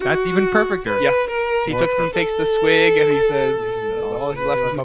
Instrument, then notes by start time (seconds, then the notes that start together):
violin
0.00 F#4
0.86 B4
1.27 A#4
1.71 B4
2.12 A4
4.35 B4